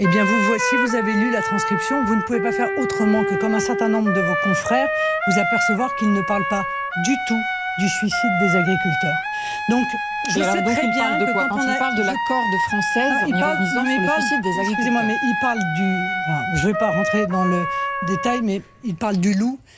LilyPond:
\new Staff \with { instrumentName = "trumpet" } { \time 4/4 \tempo 4 = 104 c''4 b'8 a'2~ a'8 | g'2. d''4 | dis''4 f''4 cis''2 | fis''2 f''4 fis''4 |
gis''2 f''2 | fis''4 ais''4 gis''4 fis''4 | gis''4 ais''8 gis''4. fis''4~ | fis''4 dis''4 cis''2 | }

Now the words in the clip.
Eh bien, vous voici, vous avez lu la transcription. Vous ne pouvez pas faire autrement que, comme un certain nombre de vos confrères, vous apercevoir qu'il ne parle pas du tout du suicide des agriculteurs. Donc, je sais donc, très il bien parle de que quoi quand Quand on il parle de je- l'accord de française Non, en il parle- ironisant non, mais sur il le parle- suicide des agriculteurs. Excusez-moi, mais il parle du. Enfin, je ne vais pas rentrer dans le détail, mais il parle du loup